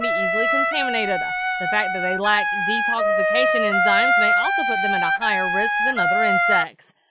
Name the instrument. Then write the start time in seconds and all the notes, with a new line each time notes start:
trumpet
0.00 E5
0.71 F#5
2.23 G#5
2.97 D#5
3.71 F5
4.44 G5
5.20 G#5
5.95 F5